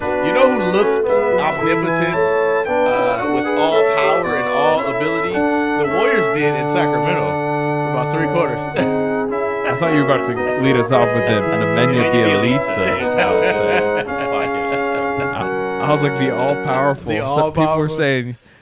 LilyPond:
<<
  \new Staff \with { instrumentName = "trumpet" } { \time 4/4 \tempo 4 = 113 b'2 e''4. gis''8 | a''4 g''4 fis''4 e''4 | d''4 e''4 fis''4 e''4 | fis''1~ |
fis''4. e''2 dis''8 | cis''8 dis''4 e''4 dis''4 e''8~ | e''8 fis''2 f''4.~ | f''4 fis''2. | }
  \new Staff \with { instrumentName = "horn" } { \time 4/4 fis'2 b'4 a'8 b'8 | cis''4 b'4 a'8 b'8 cis''4 | b'4 a'2.~ | a'1~ |
a'8 gis'2 fis'4.~ | fis'8 b'2.~ b'8 | ais'8 b'4 c''4 gis'4.~ | gis'4 ais'2. | }
  \new Staff \with { instrumentName = "trombone" } { \time 4/4 d'4. cis'8 b4 e'4~ | e'4 d'8 e'8 fis'8 gis'8 a'8 g'8 | fis'4 e'4 d'4 cis'4 | d'1~ |
d'8 dis'4 e'4 cis'4 dis'8~ | dis'8 gis'2 fis'4 e'8~ | e'8 dis'2 cis'4.~ | cis'1 | }
  \new Staff \with { instrumentName = "tuba" } { \time 4/4 b4. a8 gis8 fis8 e4 | a4 b8 cis'8 d'4 a4 | b4 cis'4 d'4 a4 | d2.~ d8 cis'8~ |
cis'8 c'4 cis'4 ais4 b8 | ais8 gis8 fis8 e4 b4 cis'8~ | cis'8 b8 a8 gis4 cis'4.~ | cis'8 cis8 fis2. | }
>>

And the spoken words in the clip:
You know who looked p- omnipotent uh, with all power and all ability? The Warriors did in Sacramento for about three quarters. I thought you were about to lead us off with the Nemanja Bjelica. Uh, uh, is how this, this podcast should start. I, I was like the all powerful. The Some people were saying,